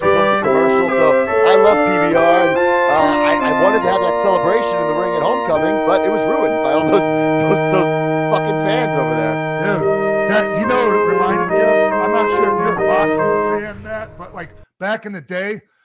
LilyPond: <<
  \new Staff \with { instrumentName = "trumpet" } { \time 4/4 \tempo 4 = 141 d''4 e''2. | f''4 g''4 a''4 ais''4 | a''4 ais''2.~ | ais''4 g''2.~ |
g''1~ | g''2. dis''4~ | dis''4 c''4. cis''8 dis''4 | c''4. cis''8 dis''4 c''4 | }
  \new Staff \with { instrumentName = "horn" } { \time 4/4 b'4 g'4 c''4 cis''4 | d''4 c''2 d''4 | dis''4 d''2.~ | d''4 ais'2.~ |
ais'1~ | ais'1~ | ais'4 gis'2 ais'4 | gis'2 ais'4. gis'8 | }
  \new Staff \with { instrumentName = "trombone" } { \time 4/4 g'4 e'4 g'4 a'4~ | a'4 g'4 f'2~ | f'1~ | f'4 dis'2.~ |
dis'1~ | dis'1~ | dis'2 f'4 dis'4~ | dis'4 f'4 dis'2 | }
  \new Staff \with { instrumentName = "tuba" } { \time 4/4 g4 c'2 a4 | d'4 e'4 f'4 d'4 | c'4 ais2.~ | ais4 dis'2. |
dis1~ | dis2. g4~ | g4 gis4 g8 f8 g4 | gis4 g8 f8 g8 dis8 gis4 | }
>>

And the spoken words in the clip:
We filmed the commercial. So I love PBR. And uh, I, I wanted to have that celebration in the ring at homecoming, but it was ruined by all those, Yeah. those, those fucking fans over there. Dude, that you know what it reminded me of? I'm not sure if you're a boxing fan, Matt, but like back in the day,